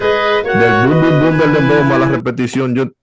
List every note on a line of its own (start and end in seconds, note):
0.00 0.43 G#3
0.00 0.42 G#4
0.00 0.43 B4
0.00 0.45 D#5
0.43 0.87 A#3
0.43 1.33 F#4
0.43 0.88 C#5
0.43 0.88 F#5
0.88 1.34 B3
0.88 2.20 B4
0.88 1.31 D#5
1.31 1.78 E3
1.31 2.20 E4
1.31 2.20 G#5
1.78 2.20 E4